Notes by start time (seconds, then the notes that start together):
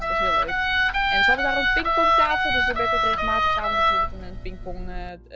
0.00 E5
0.47 F#5
0.93 G5
1.37 F#5
1.84 E5
2.29 F#5
2.75 E5
3.16 D#5
3.62 E5